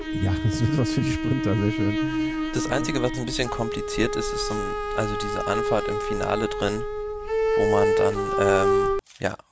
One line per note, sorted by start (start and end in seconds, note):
0.00 3.43 D#4
3.44 7.28 G#4
7.28 8.14 A4
8.14 8.99 G4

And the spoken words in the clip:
Ja, es wird was für die Sprinter, sehr schön. Das Einzige, was ein bisschen kompliziert ist, ist so, also diese Anfahrt im Finale drin, wo man dann ähm, ja